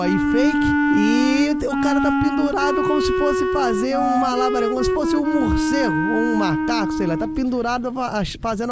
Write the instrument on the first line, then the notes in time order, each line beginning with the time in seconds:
clarinet
0.00 D4
1.65 C#4
2.56 F#4
3.87 B3
4.32 G#4
4.75 F#4
4.98 E4
5.21 D#4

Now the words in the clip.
aí fake. E o cara tá pendurado como se fosse fazer um malabar, como se fosse um morcego ou um macaco, sei lá. Tá pendurado fazendo